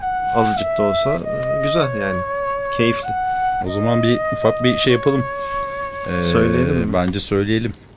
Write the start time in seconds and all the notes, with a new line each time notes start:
0.00 F#5
0.56 E5
1.22 D#5
1.81 C#5
3.02 F#5
3.65 D#5
4.88 C#5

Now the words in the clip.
azıcık da olsa e, güzel yani. Keyifli. O zaman bir ufak bir şey yapalım. Ee, Söyleyelim mi? Bence söyleyelim.